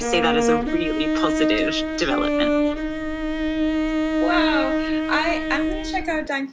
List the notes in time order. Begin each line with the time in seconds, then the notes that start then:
0.00 A#3
0.67 D#4
2.08 D4
2.76 D#4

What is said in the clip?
see that as a really positive development. Wow, I I'm gonna check out Dank